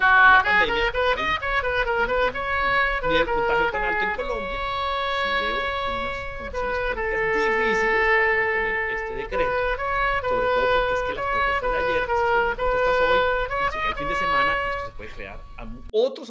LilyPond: \new Staff \with { instrumentName = "oboe" } { \time 4/4 \tempo 4 = 129 fis'4 gis'8 ais'8 b'8 dis''8 cis''8 b'8 | ais'8 b'8 cis''4. b'8 ais'4 | gis'4 cis''2.~ | cis''2 b'4 a'4~ |
a'1 | b'4 cis''4 b'2 | cis''4 b'4 ais'4 b'4~ | b'4 cis''8 dis''8 cis''2 | }